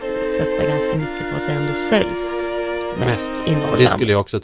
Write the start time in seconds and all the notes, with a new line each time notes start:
0.00 C4 D#4 A4 C5
0.98 D4 F4 A#4 F5
1.99 A#3 D5
2.95 C4 D#4 D#5
3.47 A4